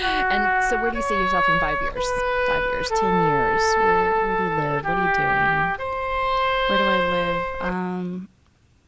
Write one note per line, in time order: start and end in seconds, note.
0.00 0.94 F#4
0.94 1.90 C#5
1.95 2.90 B4
2.90 4.83 A4
4.83 5.78 G4
5.78 7.72 C5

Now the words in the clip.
And so where do you see yourself in five years? Five years, ten years? Where where do you live? What are you doing? where do I live? Um,